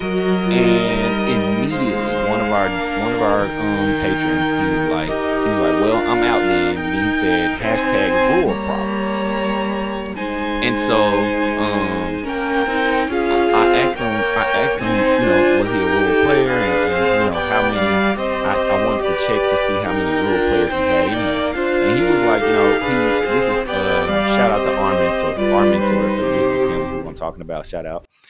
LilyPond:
<<
  \new Staff \with { instrumentName = "violin" } { \time 4/4 \tempo 4 = 71 dis''2 f''2 | g''2 dis''4 f''4 | g''4 gis''4 ais''2 | gis''2~ gis''8 g''4 f''8~ |
f''8 g''4 gis''4 g''4 f''8~ | f''8 g''8 f''8 dis''4 d''4 g''8~ | g''4. f''2~ f''8 | g''8 f''8 dis''4 d''8 c''4. | }
  \new Staff \with { instrumentName = "violin" } { \time 4/4 ais'2 c''4 ais'4~ | ais'1~ | ais'4 c''4 cis''2 | c''2~ c''8 ais'4 gis'8~ |
gis'8 cis''4 c''4 ais'8 a'8 b'8 | c''8 d''4 c''4 b'4 ais'8~ | ais'8 c''8 d''8 c''8 ais'8 a'8 b'8 c''8 | d''4 c''4 b'4 g'4 | }
  \new Staff \with { instrumentName = "viola" } { \time 4/4 fis'8 f'8 dis'2 d'4 | dis'2 g'4 f'4 | dis'2 ais2 | dis'2~ dis'8 cis'8 dis'8 f'8~ |
f'8 ais'4 dis'8 f'8 g'4 gis'8~ | gis'8 g'2.~ g'8 | f'8 dis'4 f'4 g'8 gis'4 | g'2 f'8 dis'4. | }
  \new Staff \with { instrumentName = "cello" } { \time 4/4 fis4 g4 gis4 ais4 | dis2 dis'4 d'4 | dis'4 c'4 g2 | gis2~ gis8 ais8 c'8 cis'8 |
c'8 ais4 c'8 d'8 dis'4 d'8 | c'8 b8 g8 c'4 g'4 dis'8 | d'8 c'8 ais8 d'4 dis'8 d'8 c'8 | b8 g8 c'4 g4 c4 | }
>>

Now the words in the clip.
and immediately one of our one of our um patrons, he was like, he was like, well, I'm out then. Then he said hashtag rural problems, and so um. I, I asked him. I asked him. You know, was he a rural player, and and you know how many. I, I wanted to check to see how many rural players we had in here, and he was like, you know, he. This is uh shout out to our mentor, our mentor, because this is him who I'm talking about. Shout out.